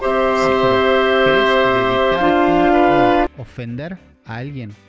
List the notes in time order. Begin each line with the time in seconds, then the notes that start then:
0.00 C4 G4 C5 E5
2.16 D4 F4 F5
2.72 B4